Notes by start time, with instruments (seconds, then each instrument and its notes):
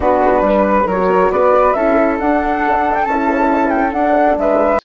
0.00 bassoon B3, horn D4, flute F#4 B4
0.40 bassoon G3, flute B4
0.86 bassoon F#3, flute A#4 C#5
0.92 horn F#4
1.29 bassoon B3, flute B4 D5
1.73 bassoon C#4, horn E4, flute A4 E5
2.18 horn D4, bassoon D4, flute F#5
2.94 flute G5
3.04 bassoon C#4, horn E4, flute A5
3.69 flute G5
3.91 horn D4, bassoon D4, flute F#5
4.37 bassoon G#3, flute B4 E5